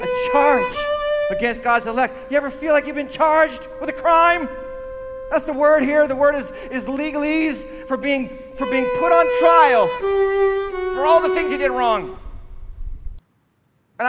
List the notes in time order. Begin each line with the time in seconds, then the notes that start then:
0.00 B4
0.74 D5
1.45 C5
8.59 B4
10.00 G4
10.71 F#4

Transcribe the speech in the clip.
a charge against God's elect? You ever feel like you've been charged with a crime? That's the word here. The word is, is legalese for being, for being put on trial for all the things you did wrong. And